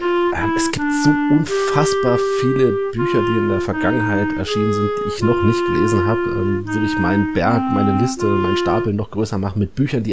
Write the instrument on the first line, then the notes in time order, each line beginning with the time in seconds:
clarinet
0.00 F4
0.37 E4
0.74 D4
1.47 G4
2.95 F4
3.69 D#4
4.44 G#4
5.19 F4
6.63 D#4
7.43 C4
8.16 F4